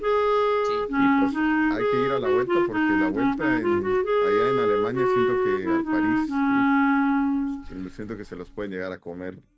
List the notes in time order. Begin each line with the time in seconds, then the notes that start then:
0.00 G#4
0.88 C#4
1.31 D#4
1.76 G#4
2.21 F#4
2.46 F4
2.69 D#4
3.12 C#4
3.37 D#4
3.61 F4
3.81 F#4
4.04 G#4
4.92 F#4
5.62 E4
5.83 D#4
6.26 C#4